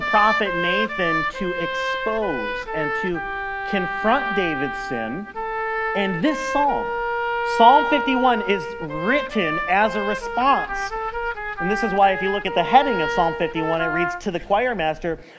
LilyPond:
\new Staff \with { instrumentName = "oboe" } { \time 4/4 \tempo 4 = 135 d''4 c''4 d''4 c''4~ | c''4 b'4 a'4 g'4~ | g'1 | a'2 c''4 ais'4~ |
ais'1 | c''4 d''4 c''4 ais'8 gis'8 | g'8 a'8 ais'8 gis'8 g'4 gis'4 | ais'2~ ais'8 a'8 f'4 | }